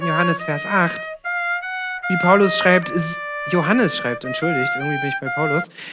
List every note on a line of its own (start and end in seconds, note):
0.00 0.38 C#5
0.38 1.19 D#5
1.24 1.61 F5
1.61 2.01 F#5
2.02 2.41 F5
2.41 2.81 D#5
2.82 4.22 D5
4.23 4.41 D#5
4.41 4.80 F5
4.80 5.20 G5
5.25 5.64 F5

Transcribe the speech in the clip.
Johannes Vers 8, wie Paulus schreibt, Johannes schreibt, entschuldigt, irgendwie bin ich bei Paulus.